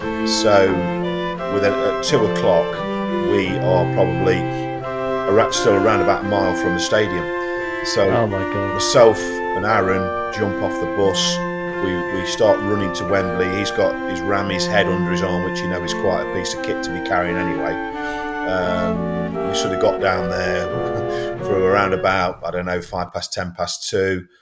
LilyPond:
<<
  \new Staff \with { instrumentName = "clarinet" } { \time 4/4 \tempo 4 = 87 c''4. d''8 e''4 d''4~ | d''4 c''2 e''4 | f''4 g''4 a''2 | ais''4 a''4 g''2 |
a''2. g''4~ | g''4 a''2. | g''4 a''8 g''8 fis''4 e''8 d''8 | e''4 d''2 cis''4 | }
  \new Staff \with { instrumentName = "flute" } { \time 4/4 a'4. b'8 c''2 | b'4 g'2 c''4~ | c''8 b'8 c''2. | d''4 a'4 d''4 c''4~ |
c''2 d''2 | c''1~ | c''8 ais'8 a'2~ a'8 fis'8 | g'8 fis'4. f'4 fis'4 | }
  \new Staff \with { instrumentName = "viola" } { \time 4/4 e'4 f'4 g'4 a'4 | g'8 f'8 e'2 g'4 | f'4 e'4 f'2~ | f'2. e'4 |
f'1 | e'4 f'2. | e'2 d'4 cis'4~ | cis'4 fis4 gis4 ais4 | }
  \new Staff \with { instrumentName = "double bass" } { \time 4/4 a4 f4 c'4 f4 | g4 c2 c'4 | d'4 c'4 f'4 e'4 | d'4 c'4 ais4 c'4 |
f4 f'8 e'8 d'8 c'8 ais4 | c'4 f2 a8 ais8 | c'4 cis'4 d'4 a4 | ais4 b4 b,4 fis4 | }
>>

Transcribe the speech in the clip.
So, within at two o'clock, we are probably around, still around about a mile from the stadium. So Oh my god. myself and Aaron jump off the bus. We we start running to Wembley. He's got his Rammie's head under his arm, which you know is quite a piece of kit to be carrying anyway. Um, we sort of got down there for around about I don't know five past ten past two,